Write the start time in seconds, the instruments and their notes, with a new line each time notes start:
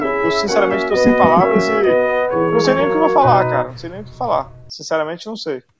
0.00 tuba C#4, trombone E4, horn G#4, trumpet E5
0.45 tuba A#3, trombone C#4, horn F#4, trumpet F#5
0.70 trumpet E5
0.90 trombone B3, tuba B3, trumpet D#5
1.38 tuba A#3, trombone C#4, trumpet E5
1.83 trombone B3, tuba B3, trumpet D#5
2.30 tuba E3, horn G#4, trumpet C#5
2.52 trombone A#3
2.65 trombone G#3
2.75 tuba F#3, trombone A#3, horn F#4
3.21 tuba B2, trombone D#4, trumpet B4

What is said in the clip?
Eu, eu sinceramente tô sem palavras e eu não sei nem o que eu vou falar, cara. Não sei nem o que falar. Sinceramente, não sei.